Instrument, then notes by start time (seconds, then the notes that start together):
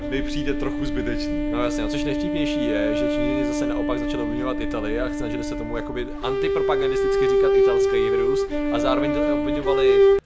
viola
0.00 D4
6.22 G4
8.49 D4
9.63 G4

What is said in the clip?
mi přijde trochu zbytečný. No jasně, no což nejvtipnější je, že Číňani zase naopak začali obvinovat Italii a snažili se tomu jakoby antipropagandisticky říkat italský virus a zároveň obvinovali